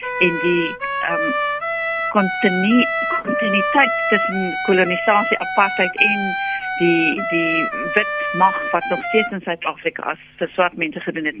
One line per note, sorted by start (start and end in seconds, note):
0.01 0.79 B4
0.79 1.06 C#5
1.09 1.60 D5
1.60 2.14 E5
2.16 2.69 F#5
2.69 3.23 E5
3.26 3.79 D5
3.79 4.32 E5
4.32 4.85 F#5
4.85 5.39 E5
5.39 5.93 F#5
5.96 6.60 G5
6.60 7.14 F#5
7.16 7.71 E5
7.71 8.79 D5
8.80 9.02 G5
9.02 9.29 F5